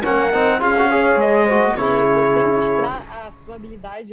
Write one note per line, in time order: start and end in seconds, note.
0.00 0.33 A#3
0.00 0.31 C#4
0.00 0.58 A#4
0.00 0.62 F#5
0.31 0.61 C4
0.31 0.59 D#4
0.59 1.15 C#4
0.59 0.74 F4
0.59 0.88 G#4
0.59 1.20 F5
0.78 0.91 F#4
0.88 1.48 G#4
0.88 1.44 C#5
1.15 1.73 G#3
1.15 1.76 D#5
1.44 1.78 F#4
1.44 1.73 C5
1.76 2.92 C#3
1.76 2.93 E4
1.76 2.92 G#4
1.76 2.91 C#5